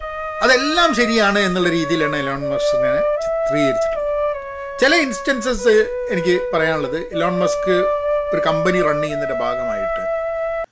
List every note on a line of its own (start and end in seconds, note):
0.00 1.58 D#5
1.59 2.38 C#5
2.40 3.16 D5
3.16 3.95 E5
3.95 4.33 D5
4.33 5.52 C#5
5.57 7.11 B4
7.11 9.08 D5
9.08 10.64 E5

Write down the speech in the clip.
അതെല്ലാം ശരിയാണ് എന്നുള്ള രീതിയിലാണ് എലോൺ മസ്കിനെ ചിത്രീകരിച്ചിട്ടുള്ളത്. ചില ഇൻസ്റ്റൻസസ് എനിക്ക് പറയാനുള്ളത് എലോൺ മസ്ക് ഒരു കമ്പനി റൺ ചെയ്യുന്നതിന്റെ ഭാഗമായിട്ട്